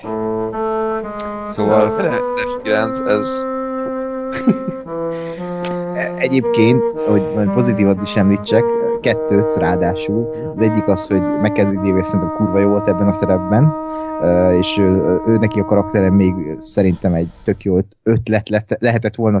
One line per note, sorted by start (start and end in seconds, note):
0.03 0.51 A2
0.51 1.02 A3
1.02 1.54 G#3
1.56 2.06 A3
2.06 2.58 B3
2.63 4.84 C4
4.84 5.36 E3
5.36 6.40 F3
6.40 6.92 A#3
6.92 7.44 D#3
7.44 7.95 G3
7.95 8.46 G#3
8.46 8.99 A#3
9.01 10.55 D#3
10.55 11.07 D#4
11.08 11.73 D4
11.73 16.69 D#4